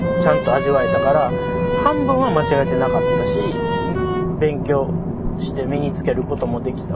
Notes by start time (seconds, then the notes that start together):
0.00 C5
0.44 C#5
1.29 B4
2.21 A#4
2.65 B4
3.51 A#4
3.94 F#4